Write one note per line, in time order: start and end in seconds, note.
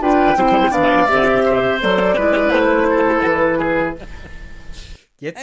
0.00 0.36 D4
0.00 0.36 F4
0.00 0.37 B4
0.00 0.73 G5
0.36 0.70 C4
0.36 0.70 E4
0.36 0.71 C5
0.70 1.06 B3
0.70 1.06 D4
0.70 1.42 D5
0.70 1.06 F5
1.06 1.82 C4
1.06 1.79 G4
1.06 1.78 E5
1.45 2.15 C5
1.80 2.17 F#3
1.80 2.16 A4
1.80 2.50 D5
2.15 2.50 G#3
2.15 3.96 E4
2.15 2.87 B4
2.50 3.22 A3
2.50 3.22 C5
2.90 3.58 A4
3.23 3.96 E3
3.23 3.94 B4
3.58 3.94 G#4